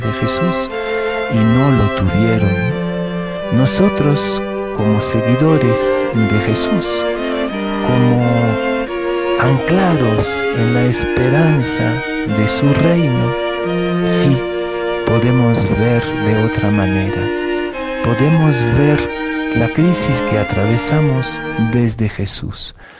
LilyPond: <<
  \new Staff \with { instrumentName = "violin" } { \time 4/4 \tempo 4 = 88 e''4 f''4 e''4 f''8 g''8 | d''2. dis''4 | c''4 f''8 dis''8 d''8 dis''16 d''16 dis''4 | f''4 cis''4 dis''4 f''8 fis''8 |
gis''4 fis''4 f''8 dis''8 d''4 | dis''4 d''2 g''4~ | g''8 gis''8 ais''4 gis''2 | g''4 f''2 g''4 | }
  \new Staff \with { instrumentName = "violin" } { \time 4/4 c''1~ | c''4 b'2 c''4 | g'4 f'2 ais'4 | c''4 ais'4. gis'4. |
ais'2 c''4 ais'4~ | ais'8 a'8 ais'2.~ | ais'2 c''4 ais'4~ | ais'4 c''4 ais'2 | }
  \new Staff \with { instrumentName = "viola" } { \time 4/4 g'4 a'4 g'4 a'4~ | a'4 g'2. | dis'8 d'8 c'4 ais8 c'8 d'4 | c'4 f'4 dis'4 cis'8 dis'8 |
f'4 dis'4 c'4 f'4~ | f'2. dis'4~ | dis'4 f'4 dis'4 f'4 | dis'4. d'16 c'16 d'4 ais4 | }
  \new Staff \with { instrumentName = "cello" } { \time 4/4 c'4 a4 c'4 f4~ | f4 g2 c4 | c'8 ais8 a4 ais8 a8 g4 | a4 ais4 c'4 cis'4 |
d'4 dis'4 a4 ais4 | f4 ais4 ais,4 dis4 | dis'4 d'4 c'4 d'4 | dis'4 gis4 ais4 dis4 | }
>>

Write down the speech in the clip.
de Jesús, y no lo tuvieron. Nosotros, como seguidores de Jesús, como anclados en la esperanza de su reino, sí podemos ver de otra manera. Podemos ver la crisis que atravesamos desde Jesús,